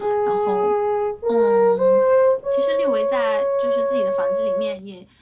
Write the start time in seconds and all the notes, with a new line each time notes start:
0.00 G#4
1.22 A#4
1.77 C5
2.43 C#5